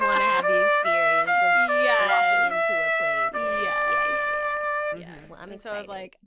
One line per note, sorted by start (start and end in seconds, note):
0.00 0.42 C5
0.42 0.84 D5
0.84 1.25 E5
1.26 1.68 F5
1.68 2.08 D5
2.08 2.49 F5
2.50 3.33 E5
3.33 4.99 D5